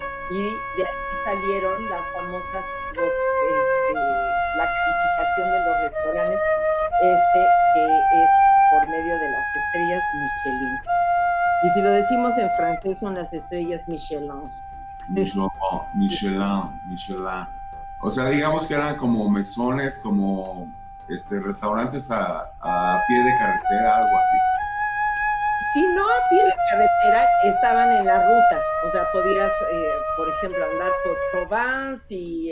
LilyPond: \new Staff \with { instrumentName = "flute" } { \time 4/4 \tempo 4 = 61 cis''2. c''4 | f''2 dis''4 f''4 | g''4 gis''2 f''4~ | f''4 g''2.~ |
g''1~ | g''2. gis''4 | fis''4 gis''4. fis''8 f''4 | fis''8 f''8 dis''2 cis''4 | }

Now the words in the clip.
Y de ahí salieron las famosas, los, este, la calificación de los restaurantes, este, que es por medio de las estrellas Michelin. Y si lo decimos en francés, son las estrellas Michelin. Michelin, Michelin, Michelin. O sea, digamos que eran como mesones, como este, restaurantes a, a pie de carretera, algo así. Si no a pie de carretera, estaban en la ruta. O sea, podías, eh, por ejemplo, andar por Provence y